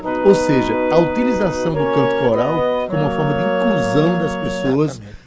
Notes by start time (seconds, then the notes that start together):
0.00 B2 D#4 F#4 B4
1.73 A#3 C#4 C#5
2.30 B3 D#5
2.87 F#3 A#3 C#5